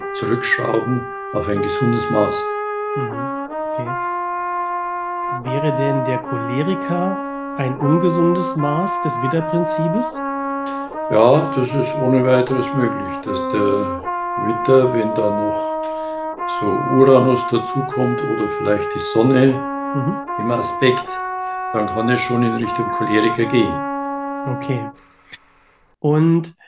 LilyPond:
\new Staff \with { instrumentName = "trombone" } { \time 4/4 \tempo 4 = 77 g'2 gis'2 | cis'8 dis'8 f'2 dis'4 | cis'2 c'4 f'4 | dis'4 cis'4 dis'8 cis'8 dis'4 |
cis'4 c'4 f'4 dis'4~ | dis'4 f'4. fis'8 gis'4~ | gis'4 cis'4 f'4 fis'4~ | fis'4 f'4 cis'2 | }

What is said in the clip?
zurückschrauben auf ein gesundes Maß. Mhm. Okay. Wäre denn der Choleriker ein ungesundes Maß des Witterprinzips? Ja, das ist ohne weiteres möglich, dass der Witter, wenn da noch so Uranus dazukommt oder vielleicht die Sonne mhm. im Aspekt, dann kann es schon in Richtung Choleriker gehen. Okay. Und